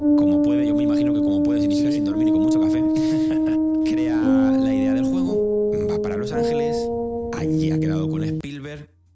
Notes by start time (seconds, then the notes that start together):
0.00 D4
2.10 D#4
4.22 C4
5.26 G#3
6.32 A#3
7.36 D#3